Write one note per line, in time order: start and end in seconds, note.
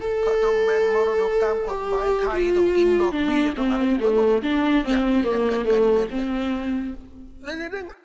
0.00 1.68 A4
1.68 2.31 G4
2.32 3.11 F4
3.11 3.53 D4
3.56 3.98 C4
4.00 4.42 A3
4.42 4.84 D4
4.84 5.23 C4
5.23 5.65 A#3
5.65 6.07 A3
6.10 6.94 C4